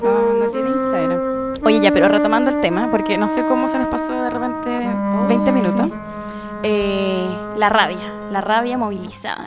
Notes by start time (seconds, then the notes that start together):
0.00 A#3
0.51 C4
1.61 D4
2.68 D#4
4.82 G3
5.88 G#3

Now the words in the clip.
No, no tiene Instagram. Oye, ya, pero retomando el tema, porque no sé cómo se nos pasó de repente Oh, 20 minutos. sí. Eh, la rabia, la rabia movilizada.